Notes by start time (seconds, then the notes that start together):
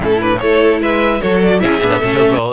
0.00 A2 C#4 E4 A4
0.21 D4 B4
0.38 A3 E4 A4 C#5
0.80 G#3 B4 E5
1.20 F#3 F#4 A4 C#5
1.42 D5
1.59 C#4 E4 G#4 E5
1.81 B3 D4
1.99 A3 C#4 A4